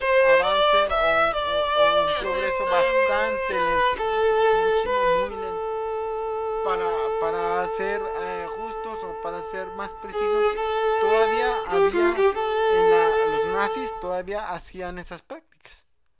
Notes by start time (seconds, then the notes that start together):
0.00 C5
0.42 D5
0.89 E5
1.33 D5
2.23 C5
3.52 B4
3.97 A4
4.85 B4
5.29 A4
10.12 G#4
10.56 A4
11.70 G4
11.92 F4
12.16 G4
12.34 A4